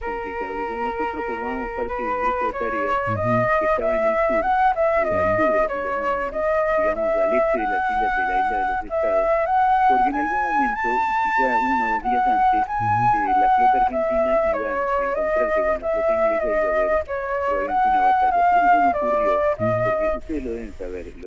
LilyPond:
\new Staff \with { instrumentName = "flute" } { \time 4/4 \tempo 4 = 95 ais'2. b'4 | cis''4 dis''4 e''4 fis''8 e''8 | dis''4 cis''4 dis''4 e''4 | fis''2 e''4 fis''4 |
gis''4 a''2 fis''4 | gis''4 fis''4 e''4 cis''4 | dis''4 e''4 dis''4 cis''4 | fis''4 f''4 d''4 dis''4 | }